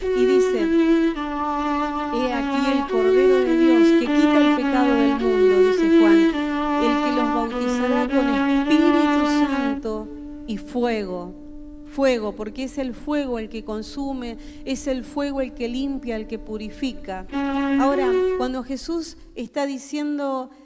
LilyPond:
\new Staff \with { instrumentName = "viola" } { \time 4/4 \tempo 4 = 104 fis'4 e'4 d'2 | cis'4 fis'4 e'4 d'4 | cis'4 fis'4 e'4 d'4~ | d'4 b4 cis'4 d'4~ |
d'8 cis'8 d'2.~ | d'1~ | d'1~ | d'2 cis'4 fis'4 | }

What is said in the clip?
Y dice, he aquí el Cordero de Dios que quita el pecado del mundo, dice Juan, el que los bautizará con Espíritu Santo y fuego. Fuego, porque es el fuego el que consume, es el fuego el que limpia, el que purifica. Ahora, cuando Jesús está diciendo...